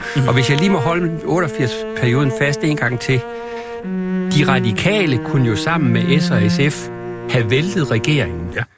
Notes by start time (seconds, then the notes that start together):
0.00 A#3
0.96 A3
2.87 A#3
3.83 F#3
4.75 D#3
5.72 F3
6.67 A#2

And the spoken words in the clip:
Mm-hmm. Og hvis jeg lige må holde 88-perioden fast en gang til. De radikale kunne jo sammen med S og SF have væltet regeringen. Ja.